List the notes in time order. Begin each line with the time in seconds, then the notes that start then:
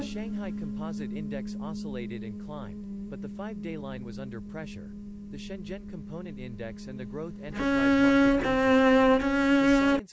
0.00 G#3
7.59 C#4
8.44 C4
9.20 C#4